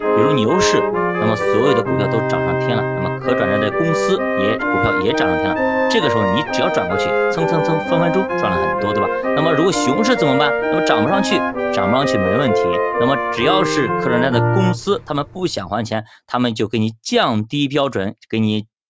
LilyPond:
<<
  \new Staff \with { instrumentName = "trumpet" } { \time 4/4 \tempo 4 = 130 gis'4 c''4 d''2 | c''2. dis''4 | d''4 dis''4 f''4 g''4 | a''4 ais''4 g''4 f''4 |
g''2 gis''4 c''4 | dis''4 f''2 g''4 | gis''4 g''8 f''8 dis''4 f''8 dis''8 | d''4 c''2 ais'4 | }
  \new Staff \with { instrumentName = "horn" } { \time 4/4 dis'4 gis'4. c''8 b'4 | g'2. c''4 | b'4 c''4 ais'2 | c''4 d''4 dis''4 c''4 |
b'4 c''2.~ | c''4 ais'8 c''8 d''4 dis''4~ | dis''4 d''4 c''2 | ais'2 a'4 f'4 | }
  \new Staff \with { instrumentName = "trombone" } { \time 4/4 c'4 dis'4 f'8 gis'8 g'8 f'8 | dis'2. g'4~ | g'2 f'4 dis'4~ | dis'4 f'4 dis'4 gis'4 |
d'4 dis'4 f'2 | g'4 f'4 ais'2 | dis'8 f'8 g'2 f'4~ | f'4 g'4 f'8 dis'8 d'4 | }
  \new Staff \with { instrumentName = "tuba" } { \time 4/4 gis4. g8 f4 g4 | c2. c'4 | g4 c'4 d'4 dis'4 | c'4 ais4 c'8 ais8 gis4 |
g4 c'4 f8 g8 gis8 ais8 | c'4 d'4 ais4 dis'4 | c'4 b4 c'8 ais8 a4 | ais4 dis4 f4 ais,4 | }
>>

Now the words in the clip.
比如牛市，那么所有的股票都涨上天了，那么可转债的公司也股票也涨上天了。这个时候你只要转过去，蹭蹭蹭，分分钟赚了很多，对吧？那么如果熊市怎么办？那么涨不上去，涨不上去没问题。那么只要是可转债的公司，他们不想还钱，他们就给你降低标准，给你。